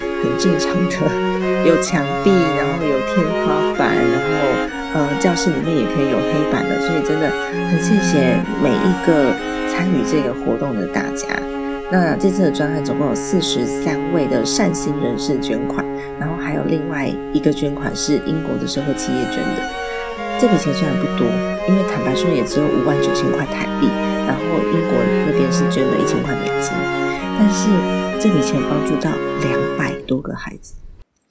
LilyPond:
<<
  \new Staff \with { instrumentName = "violin" } { \time 4/4 \tempo 4 = 64 cis''4. dis''8 f''4 dis''4 | f''4 fis''4 dis''4 f''8 fis''8 | gis''4 fis''2 f''4~ | f''1~ |
f''1 | fis''4. f''8 dis''2 | cis''4 dis''4 c''4 cis''4 | f''4 dis''2 cis''4 | }
  \new Staff \with { instrumentName = "violin" } { \time 4/4 gis'4 ais'8 c''8 cis''4 c''8 ais'8 | gis'4 ais'4 gis'2~ | gis'4 ais'4 gis'2~ | gis'1~ |
gis'1~ | gis'4 cis''2 c''4 | gis'4 ais'4 gis'4. fis'8 | gis'8 f'8 ais'4 gis'8 fis'8 f'4 | }
  \new Staff \with { instrumentName = "viola" } { \time 4/4 f'4 fis'4 gis'4. fis'8 | f'8 dis'8 cis'4 dis'4 cis'4~ | cis'8 c'8 cis'4 dis'8 c'8 cis'4~ | cis'1~ |
cis'1 | dis'4 ais'2 gis'8 fis'8 | f'4 dis'2 gis4 | cis'2 c'4 gis4 | }
  \new Staff \with { instrumentName = "cello" } { \time 4/4 cis'4 fis4 cis4 gis4 | cis'8 c'8 ais4 c'4 cis'4 | f4 gis8 ais8 c'8 gis8 cis'4~ | cis'4 cis2.~ |
cis2. cis'4 | c'4 ais8 gis8 fis4 gis4 | cis4 g4 gis8 fis8 f8 dis8 | cis4 fis4 gis4 cis4 | }
>>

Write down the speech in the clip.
很正常的。有墙壁，然后有天花板，然后呃，教室里面也可以有黑板了。所以真的很谢谢每一个参与这个活动的大家。那这次的专案总共有四十三位的善心人士捐款，然后还有另外一个捐款是英国的社会企业捐的。这笔钱虽然不多，因为坦白说也只有五万九千块台币，然后英国那边是捐了一千块美金，但是这笔钱帮助到两百多个孩子。